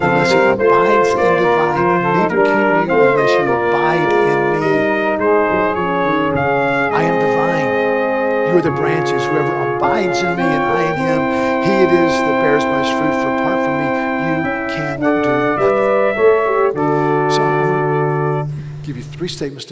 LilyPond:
<<
  \new Staff \with { instrumentName = "trumpet" } { \time 4/4 \tempo 4 = 104 f''4 c''4 d''4 c''4 | ais'4 f''8 dis''8 d''2 | dis''4 c''4 cis''4 f''4 | dis''2. cis''4~ |
cis''4 f''4 g''2~ | g''1~ | g''2 fis''4 e''4~ | e''4 d''2. | }
  \new Staff \with { instrumentName = "saxophone" } { \time 4/4 a'8 ais'8 c''4. ais'4 a'8 | ais'4 c''4 ais'2~ | ais'4 gis'2.~ | gis'1~ |
gis'2 cis''4 c''4~ | c''1~ | c''4 e''4 d''2 | cis''4 a'2. | }
  \new Staff \with { instrumentName = "horn" } { \time 4/4 c'4 f'2~ f'8. dis'16 | d'4 c'8 f'2~ f'8 | dis'2 cis'2 | c'2. f'4~ |
f'2. e'4~ | e'1~ | e'2 a'4 b'4 | a'8 g'8 fis'2. | }
  \new Staff \with { instrumentName = "tuba" } { \time 4/4 f8 g8 a4 ais4 f4 | g4 a4 ais4 gis4 | g4 gis8 fis8 f8 dis8 cis4 | gis2. cis4~ |
cis4 cis'4 c'8 ais8 c'4~ | c'1~ | c'4 cis'4 d'4 g4 | a4 d2. | }
>>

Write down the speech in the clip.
unless it abides in the vine, neither can you unless you abide in me. I am the vine. You are the branches. Whoever abides in me and I in him, he it is that bears much fruit. For apart from me, you can do nothing. So I'm going to give you three statements